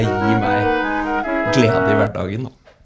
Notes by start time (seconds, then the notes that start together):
0.00 D#4 F#4 A#4 F#5
0.18 C#4 E4
0.40 B3 D#4 B4
0.60 A#3
0.82 G#3 G#5
1.04 A#4 F#5
1.23 C#4 E4 G#4 E5
1.43 B3 D#4
1.67 A#3 C#4 F#4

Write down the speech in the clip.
Det gir meg glede i hverdagen.